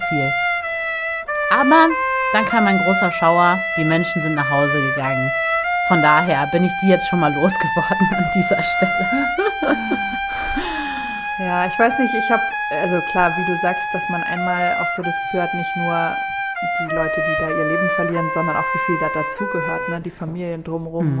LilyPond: \new Staff \with { instrumentName = "trumpet" } { \time 4/4 \tempo 4 = 96 f''4 e''4 d''4 c''4 | f''4 e''2 d''4 | e''4 f''4 g''2 | a''4 f''2 g''4~ |
g''4 gis''2 g''4 | gis''2. f''4 | g''2~ g''8 f''8 dis''4 | d''4 c''2 b'4 | }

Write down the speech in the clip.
viel. Aber dann kam ein großer Schauer, die Menschen sind nach Hause gegangen. Von daher bin ich die jetzt schon mal losgeworden an dieser Stelle. Ja, ich weiß nicht, ich habe, also klar, wie du sagst, dass man einmal auch so das Gefühl hat, nicht nur die Leute, die da ihr Leben verlieren, sondern auch wie viel da dazugehört, ne, die Familien drumrum